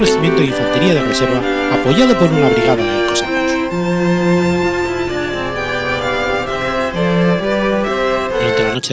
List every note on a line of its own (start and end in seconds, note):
0.00 0.48 A3
0.00 0.47 C4
0.00 0.46 F#4
0.00 0.23 A4
0.24 0.47 G4
0.47 0.93 B3
0.47 0.94 D4
0.47 2.32 G4
0.47 0.94 D5
0.93 1.37 C4
0.93 1.39 C4
0.93 1.41 E5
1.37 1.83 B3
1.37 1.85 D4
1.37 1.86 F5
1.85 2.54 C4
1.85 2.31 C4
1.85 2.31 E5
2.31 2.78 A3
2.31 2.78 A4
2.31 2.77 F5
2.55 3.25 F4
2.77 3.24 A#3
2.77 3.23 D5
2.77 3.70 G5
3.23 3.70 C4
3.23 3.70 E4
3.23 5.07 C5
3.70 4.62 F3
3.70 5.53 F4
3.70 5.54 A5
4.62 4.85 F4
4.86 5.09 E4
5.07 5.33 D4
5.07 6.46 D5
5.33 5.53 C4
5.53 6.46 B3
5.53 6.92 G4
5.53 6.00 G5
6.00 6.46 F5
6.46 6.93 C4
6.46 7.41 C5
6.46 6.92 E5
6.93 7.39 F3
6.93 7.38 A4
6.93 7.83 D5
7.38 7.86 G3
7.38 8.31 G4
7.38 7.87 B4
7.83 8.31 C4
7.83 8.75 C5
7.83 8.29 E5
8.31 8.42 B3
8.31 8.75 A4
8.31 8.75 F#5
8.43 8.75 A3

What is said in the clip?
regimiento de infantería de reserva apoyado por una brigada de cosacos. Durante la noche